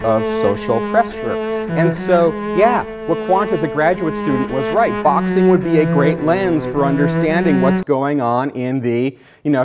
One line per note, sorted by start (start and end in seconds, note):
0.00 0.54 A3
0.55 1.11 G#3
1.12 1.68 A3
1.68 1.96 E3
1.97 2.24 F#3
2.24 2.80 G#3
2.80 3.92 A3
3.94 4.49 G#3
4.49 4.77 A3
4.77 5.05 G#3
5.05 5.61 F#3
5.62 6.17 E3
6.17 6.73 B2
6.73 7.28 E3
7.28 7.83 F#3